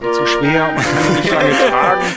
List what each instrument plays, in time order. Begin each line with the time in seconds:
0.01 bassoon A#3, clarinet F4, oboe A#4, flute D5
0.42 bassoon D#4, clarinet D#4, flute G5
0.82 bassoon D4, clarinet F4, oboe B4, flute F5
1.24 bassoon C4, clarinet G4, oboe C5, flute E5
1.49 flute F5
1.67 bassoon B3, oboe D5, flute G5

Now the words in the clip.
und zu schwer und man kann ihn nicht lange tragen.